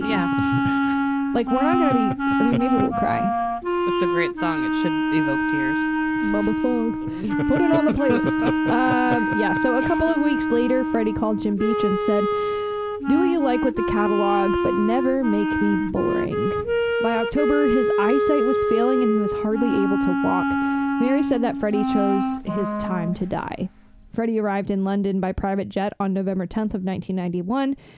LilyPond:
\new Staff \with { instrumentName = "clarinet" } { \time 4/4 \tempo 4 = 83 cis'2 c'4 cis'8 c'8 | ais4 f'4 dis'2~ | dis'2 d'4 dis'4~ | dis'1 |
gis'2 cis'8 dis'8 f'4~ | f'4 dis'4 f'8 gis'8 ais'4 | gis'2. cis'4~ | cis'2 c'4 gis4 | }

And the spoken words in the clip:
Yeah, Like we're not gonna be. I mean, maybe we'll cry. it's a great song. It should evoke tears. Bubba Sparxxx. Put it on the playlist. Um, yeah, so a couple of weeks later, Freddie called Jim Beach and said, Do what you like with the catalog, but never make me boring. By October, his eyesight was failing and he was hardly able to walk. Mary said that Freddie chose his time to die. Freddie arrived in London by private jet on November 10th of 1991,